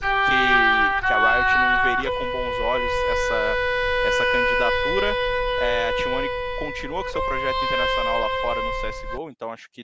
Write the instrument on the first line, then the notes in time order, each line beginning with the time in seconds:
oboe
0.02 G4
1.02 F#4
2.04 B4
7.14 C5